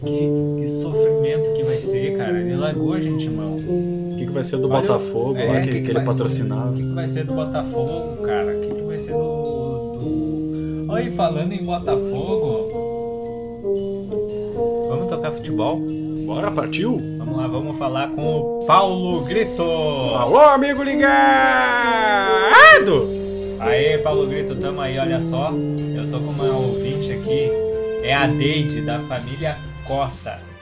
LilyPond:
\new Staff \with { instrumentName = "tuba" } { \time 4/4 \tempo 4 = 66 d4 a4 g8 f8 dis4 | f4 g4 c2 | c'8 ais8 gis4 ais4 dis4 | f4 g8 a8 ais4 g8 gis8 |
ais4 dis2 dis'4 | ais4 b4 cis'4 d'8 cis'8 | b8 a8 g4 a8 g8 fis8 e8 | d4 g4 a4 d4 | }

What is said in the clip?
Que, que sofrimento que vai ser, cara. Ele largou a gente mão. O que, que vai ser do Olha Botafogo é, lá que, que, ele vai patrocinava? O que, que vai ser do Botafogo, cara? O que, que vai ser do. do. E falando em Botafogo. Vamos tocar futebol? Bora, partiu? Vamos lá, vamos falar com o Paulo Grito! Alô, amigo ligado! Aê, Paulo Grito, tamo aí, olha só. Eu tô com uma ouvinte aqui, é a Deide, da família Costa.